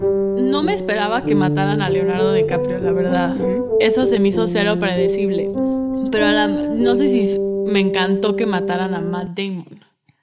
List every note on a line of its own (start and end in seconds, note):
0.00 0.62 G3
0.62 1.23 F#3
1.23 1.85 D3
1.86 2.16 G3
2.16 2.47 A3
2.49 2.80 B3
2.82 3.07 G3
3.07 3.38 C4
3.39 3.69 B3
3.69 4.00 A3
4.01 4.32 G3
4.32 4.94 F3
4.95 5.54 G3
5.54 6.15 C4
6.16 6.78 D4
6.79 9.26 G3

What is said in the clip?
no me esperaba que mataran a Leonardo DiCaprio, la verdad. Uh -huh. Eso se me hizo cero predecible. Pero la, no sé si me encantó que mataran a Matt Damon.